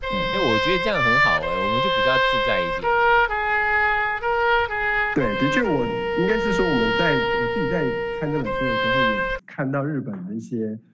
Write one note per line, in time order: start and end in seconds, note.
0.02 0.93 C5
0.93 1.40 D5
1.41 2.82 C5
2.82 3.28 A#4
3.28 4.21 G#4
4.21 4.68 A#4
4.69 5.15 G#4
5.19 5.63 C5
5.63 8.44 A#4
8.45 9.38 C5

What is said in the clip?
对，哎、欸，我觉得这样很好、欸，哎，我们就比较自在一点了。对，的确，我应该是说，我们在我自己在看这本书的时候，也看到日本的一些